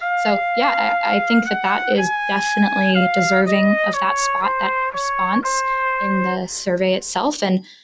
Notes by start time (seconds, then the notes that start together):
0.00 F5
1.45 F#5
1.97 G#5
2.94 F5
3.45 D#5
3.93 C#5
4.43 C5
4.92 C#5
5.43 C5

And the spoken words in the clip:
So, yeah, I, I think that that is definitely deserving of that spot, that response in the survey itself. And